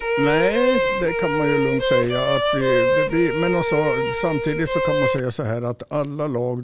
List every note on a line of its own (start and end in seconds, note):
0.00 0.52 A#4
0.52 1.03 C5
1.06 1.79 A#4
1.79 2.05 C5
2.09 2.60 D5
2.60 3.08 C5
3.08 4.64 A#4
4.66 5.17 C5